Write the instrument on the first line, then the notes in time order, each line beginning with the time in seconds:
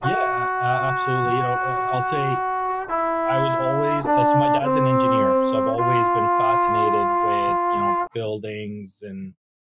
trombone
0.02 F#4
2.88 E4
4.05 D4
4.62 C4
5.77 F4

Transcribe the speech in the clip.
Yeah uh, absolutely you know uh, i'll say I was always uh, so my dad's an engineer, so I've always been fascinated with you know buildings and